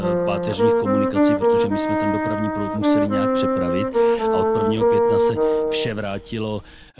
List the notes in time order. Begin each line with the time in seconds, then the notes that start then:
0.00 F3
0.57 A#3
0.84 C4
1.13 D4
1.39 A#3
1.68 D#4
2.80 D4
3.08 C4
3.93 A#3
4.17 A3
4.78 A#3
5.33 D#3